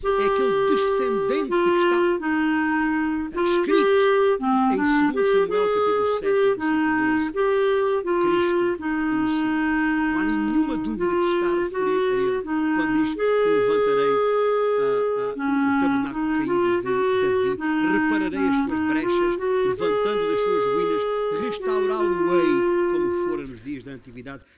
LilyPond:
\new Staff \with { instrumentName = "clarinet" } { \time 4/4 \tempo 4 = 82 g'2 f'4 dis'4~ | dis'8 f'8 g'4 c'8 d'8 g'8 gis'8~ | gis'8 g'8 dis'4 g'4 f'4 | dis'2. f'4 |
fis'4 dis'4 gis'2~ | gis'4 cis'4 dis'8 f'8 fis'4 | dis'4 cis'8 dis'8 f'8 fis'8 gis'4~ | gis'4. fis'8 f'2 | }